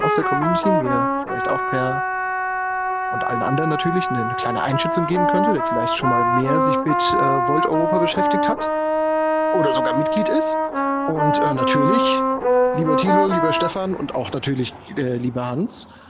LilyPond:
\new Staff \with { instrumentName = "trombone" } { \time 4/4 \tempo 4 = 140 gis'8 fis'8 e'8 dis'8 cis'4 fis'4~ | fis'1~ | fis'2. e'4 | d'4 e'4 f'4 c'4 |
f'2 dis'4 d'4 | dis'1~ | dis'4 cis'4 d'4 c'4~ | c'4 b4 c'8 d'8 e'4 | }